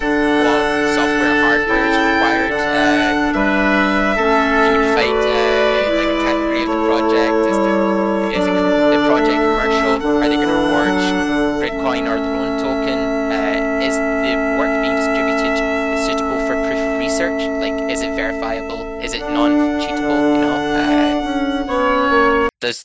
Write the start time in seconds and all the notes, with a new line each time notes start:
0.00 D3 D4 A4 F#5
1.66 C#3 E4 G5
2.47 D3 D4 F#5
3.33 G3 B4 E5
4.15 A3 C#4 A4
4.98 F#4 B4 D5
5.80 G#3 E4
6.65 A3 A4 C#5
7.48 G3
8.33 F#3 D4 D5
8.76 D3
9.15 A3 E5
9.60 C#4
9.99 D3 D4 F#5
10.42 E3
10.83 F#3
11.26 D3
11.66 A3 C#4 E5
19.17 D4 F#5
20.00 D3
20.84 D4
21.23 C#4
21.67 B3 C#4 C#5
22.09 A#3